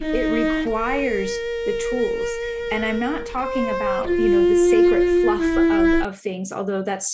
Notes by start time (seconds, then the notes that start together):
0.00 D#4
0.66 A#4
3.38 C5
4.05 F4
5.39 E4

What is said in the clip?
It requires the tools. And i'm not talking about you know the sacred fluff of of things although that's